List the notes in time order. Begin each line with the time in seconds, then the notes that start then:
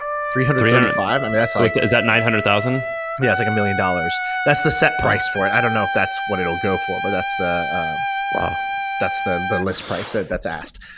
0.00 D5
1.08 E5
3.21 F#5
5.35 G5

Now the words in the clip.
335. I mean, that's like, is that 900,000? Yeah, it's like a million dollars. That's the set price for it. I don't know if that's what it'll go for, but that's the, um, wow that's the the list price that that's asked.